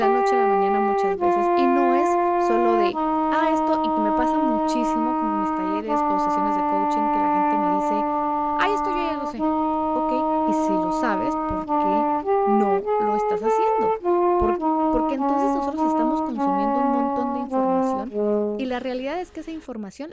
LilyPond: \new Staff \with { instrumentName = "saxophone" } { \time 4/4 \tempo 4 = 103 g'2 f'2~ | f'4 dis'2.~ | dis'2 d'2~ | d'1 |
dis'1 | d'4 g'4 gis'4 a'4 | f'4 dis'4 cis'4 dis'4 | cis'2 c'4 gis4 | }